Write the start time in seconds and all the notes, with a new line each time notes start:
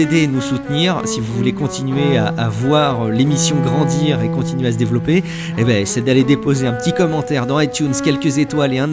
0.00 D4
0.33 C#4
0.64 B3
0.97 A3
1.30 G3
1.60 F#3
1.94 E3
2.60 B3
3.27 E3
5.55 F#3
5.87 G#3
6.22 A3
6.55 B3
7.84 C#4
8.48 B3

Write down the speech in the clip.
aider et nous soutenir. Si vous voulez continuer à, voir l'émission grandir et continuer à se développer, eh ben, c'est d'aller déposer un petit commentaire dans iTunes, quelques étoiles et un